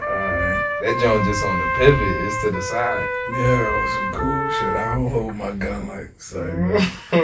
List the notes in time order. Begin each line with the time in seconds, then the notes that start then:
0.00 D5
0.86 C5
2.52 B4
3.31 C5
4.17 A4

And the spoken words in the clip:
Alright. That joint just on the pivot is to the side. Yeah, it was some cool shit. I don't hold my gun like so.